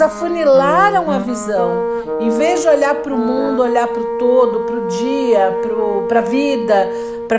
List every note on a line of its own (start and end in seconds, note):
0.00 0.50 G#3
0.53 1.04 F3
1.05 1.26 G3
1.26 1.51 G#3
1.55 2.04 A#3
2.04 3.06 D#3
3.09 3.60 A3
3.62 7.30 A#3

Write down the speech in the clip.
afunilaram a visão. Em vez de olhar para o mundo, olhar para o todo, para o dia, para a vida, para